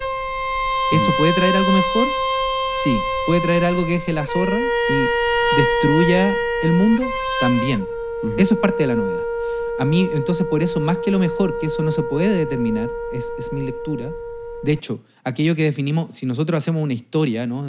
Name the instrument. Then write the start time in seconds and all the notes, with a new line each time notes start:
oboe
0.00 C5
4.27 A#4
7.01 C5
7.78 A#4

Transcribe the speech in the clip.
¿Eso Mm. puede traer algo mejor? Sí. ¿Puede traer algo que deje la zorra y destruya el mundo? También. Eso es parte de la novedad. A mí, entonces, por eso, más que lo mejor, que eso no se puede determinar, es, es mi lectura. De hecho, aquello que definimos, si nosotros hacemos una historia, ¿no?